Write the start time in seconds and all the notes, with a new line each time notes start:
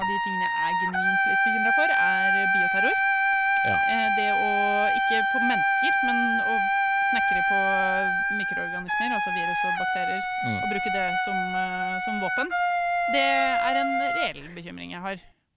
0.00 A#5
0.92 G5
8.87 G#5
9.76 F#5
12.50 F5